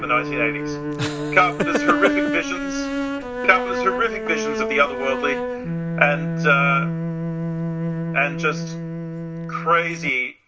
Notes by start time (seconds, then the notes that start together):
0.00 D3
1.60 D4
2.41 C#4
3.21 B3
4.04 A3
4.84 B3
5.64 E3